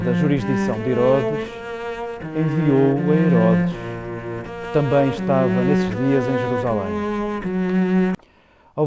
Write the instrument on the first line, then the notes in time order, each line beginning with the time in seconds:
cello
0.00 F3
0.38 G3
0.73 A3
1.46 A#3
2.22 D#3
2.97 F3
3.71 A#2
4.45 A#3
5.17 F#3
5.93 B3
6.67 G#3
7.43 F#3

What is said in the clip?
da jurisdição de Herodes, enviou-o a Herodes, que também estava nesses dias em Jerusalém. Ao